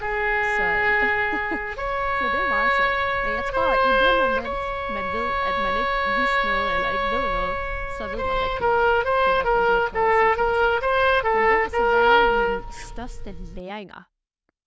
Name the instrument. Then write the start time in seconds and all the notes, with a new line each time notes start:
oboe
0.00 G#4
1.76 C#5
3.52 C5
4.43 C#5
8.17 C5
8.60 A#4
9.04 C5
9.44 A#4
9.94 A4
10.36 A#4
10.81 C5
11.23 A4
11.72 A#4